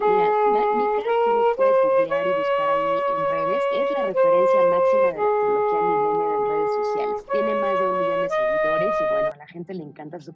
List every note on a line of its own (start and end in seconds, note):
0.00 1.03 G#4
1.04 1.56 A#4
1.57 2.07 C5
2.07 4.13 C#5
4.13 5.13 C5
5.13 7.20 G#4
7.27 8.29 C#5
8.29 9.32 D#5